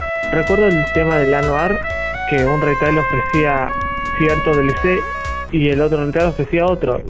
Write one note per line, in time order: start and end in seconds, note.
0.00 1.52 E5
1.52 1.82 D#5
1.83 2.13 E5
2.13 2.44 F#5
2.46 3.67 C5
3.67 5.50 C#5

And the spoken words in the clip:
Recuerdo el tema del Anuar, que un retail ofrecía cierto DLC y el otro retail ofrecía otro.